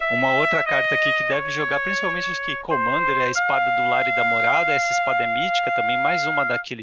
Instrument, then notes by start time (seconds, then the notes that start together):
trumpet
0.00 E5
0.66 D#5
1.32 C#5
2.70 C5
3.35 F5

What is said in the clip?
Uma outra carta aqui que deve jogar, principalmente acho que Commander, é a espada do Lar e da Morada, essa espada é mítica também, mais uma daquele